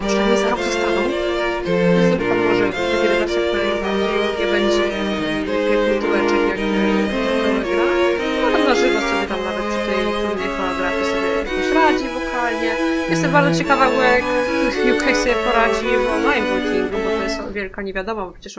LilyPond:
<<
  \new Staff \with { instrumentName = "violin" } { \time 4/4 \tempo 4 = 110 d''4 f''4 d''4 c''4 | ais'4 f''4 d''4 dis''4 | d''4 dis''4 c''4 ais'4 | dis''2 cis''4 dis''4 |
f''4 dis''2 e''4~ | e''4 fis''4 gis''2~ | gis''4 a''4 gis''4 fis''4 | e''4 fis''2 e''4 | }
  \new Staff \with { instrumentName = "violin" } { \time 4/4 ais'4 c''4. ais'8 a'4 | f'4 c''4 ais'2~ | ais'2 gis'8. g'16 f'4 | ais'4 c''4 ais'4. gis'8~ |
gis'8 ais'8 c''2 cis''4~ | cis''4 b'2.~ | b'4 cis''4 b'4 a'8 b'8 | cis''4 b'8. a'16 b'8 gis'8 a'4 | }
  \new Staff \with { instrumentName = "viola" } { \time 4/4 g'4 f'2~ f'8 c'8 | d'4 f'2 g'4 | f'4 dis'2 d'4 | dis'4 c'4 f'4 dis'4 |
f'8 g'8 gis'2. | a'4 fis'4 e'2~ | e'2 d'8 e'8 fis'8 gis'8 | a'8 g'8 fis'8 e'8 b4 cis'4 | }
  \new Staff \with { instrumentName = "cello" } { \time 4/4 g4 a4 ais4 f4 | ais,4 a4 ais8 gis8 g8 gis8 | ais8 gis8 g8 dis8 gis2 | g4 a4 ais4 c'4 |
cis'4 gis2 cis'4~ | cis'4 dis'4 e'2 | e4 a4 b8 cis'8 d'4 | a4 b8 cis'8 d'4 a4 | }
>>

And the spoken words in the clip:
przynajmniej za rok zostaną. Więc sobie tam może wygrywać jak najbardziej. Nie będzie mnie piekł tyłeczek, jak e, to wygra. No tam na żywo sobie tam nawet przy tej trudnej choreografii sobie jakoś radzi wokalnie. Jestem bardzo ciekawa, jak UK sobie poradzi w online votingu, bo to jest wielka niewiadoma, bo przecież